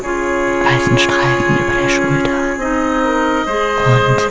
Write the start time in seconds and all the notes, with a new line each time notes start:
0.00 C#3 F4 G#4 C#5
1.73 C#4
2.57 C4 D#4 D#5
3.04 A#4
3.45 G#3 G#4 C5